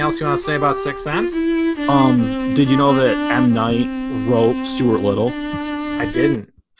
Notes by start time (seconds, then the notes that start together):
0.00 E4
0.22 F4
0.42 G4
1.12 F4
1.32 E4
1.76 D4
2.17 C4
2.65 D4
2.85 C4
3.04 D4
3.48 C4
5.27 D4
6.13 E4